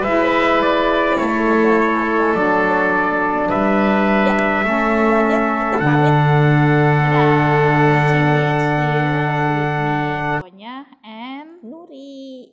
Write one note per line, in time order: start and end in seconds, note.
0.00 1.16 G#3
0.00 2.35 E4
0.00 1.15 B4
0.00 0.61 E5
0.61 1.18 D5
1.18 2.34 A3
1.18 3.49 A4
1.18 2.33 C#5
2.34 3.50 F#3
2.34 4.64 D4
2.34 3.49 D5
3.49 4.64 G3
3.49 4.64 B4
3.49 5.79 E5
4.64 5.80 A3
4.64 5.79 C#4
4.64 10.41 A4
5.79 10.41 D3
5.79 10.41 D4
5.79 10.41 F#5